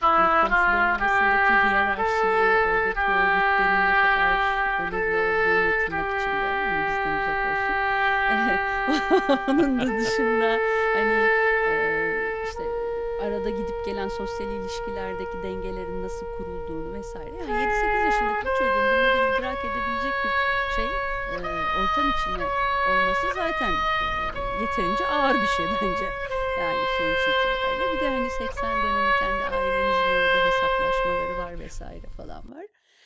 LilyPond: \new Staff \with { instrumentName = "oboe" } { \time 4/4 \tempo 4 = 61 e'8 f'8 g'4 a'4 g'4~ | g'4 a'4 g'2~ | g'2 a'2~ | a'8. ais'2.~ ais'16~ |
ais'4.~ ais'16 gis'4 c''4 cis''16~ | cis''4.~ cis''16 dis''4 cis''4 dis''16~ | dis''8. cis''2 c''4~ c''16~ | c''4 cis''4 c''2 | }